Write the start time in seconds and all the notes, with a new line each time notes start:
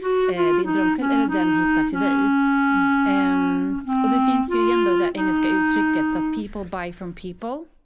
0.00 F#4
0.34 F4
0.64 D#4
0.98 C#4
1.27 D#4
1.91 C#4
3.84 C4
4.48 F4
5.14 D#4